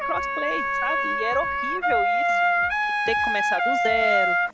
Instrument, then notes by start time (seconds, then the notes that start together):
trumpet
0.00 C#5
1.82 F5
2.69 G#5
3.59 F5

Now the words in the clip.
crossplay, sabe? E era horrível isso, ter que começar do zero,